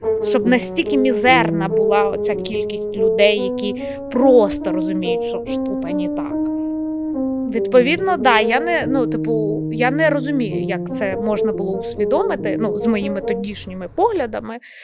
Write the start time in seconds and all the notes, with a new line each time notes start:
0.02 A3
0.19 G#3
0.44 F#3
0.84 G#3
1.26 E3
1.69 A3
2.12 G#3
2.33 F#3
2.52 G#3
2.96 A3
3.36 B3
3.78 C#4
4.19 D4
4.60 D#4
5.03 A#3
5.46 C4
5.86 D4
6.30 D#4
7.13 C4
7.54 G3
7.75 F3
7.97 G3
8.19 G#3
8.39 A#3
8.81 D#3
10.50 F3
10.89 C4
11.12 A#3
11.35 A3
11.53 F3
11.72 A#3
11.96 G#3
12.16 G3
12.39 D#3
12.59 G#3
12.80 A#3
13.01 C#4
13.22 A#3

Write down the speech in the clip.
щоб настільки мізерна була оця кількість людей, які просто розуміють, що тут не так. Відповідно, да, я не ну, типу, я не розумію, як це можна було усвідомити. Ну, з моїми тодішніми поглядами,